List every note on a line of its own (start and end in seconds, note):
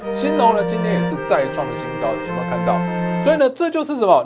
0.00 0.58 G3
0.00 1.12 A#3
0.00 2.27 A#4
0.00 0.56 D#5
0.56 1.14 F3
0.56 1.12 D5
1.12 2.25 D#3
1.12 2.25 G4
1.12 3.39 C5
2.25 3.38 F3
2.25 2.84 F4
2.25 3.39 A4
2.84 3.39 D#4